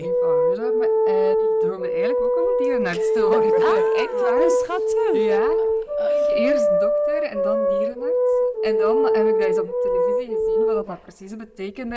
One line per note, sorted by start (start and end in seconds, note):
0.00 0.57 B4
0.57 1.75 A4
1.77 2.92 B4
2.92 4.08 A4
4.08 4.67 B4
4.69 5.87 A4
5.87 7.32 D5
7.32 7.91 C#5
7.95 8.54 B4
8.54 9.67 A4
9.67 10.26 B4
10.28 10.87 A4